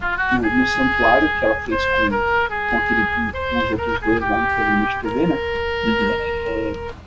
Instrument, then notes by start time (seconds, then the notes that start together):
oboe
0.01 F4
0.17 F#4
0.42 G#4
1.71 C5
2.11 A#4
2.49 G#4
3.33 C5
3.77 A#4
4.01 G#4
4.20 G4
5.03 A#4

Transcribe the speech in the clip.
no, no santuário que ela fez com, com, aquele, com os outros dois lá no programa de TV, né? Uhum. É,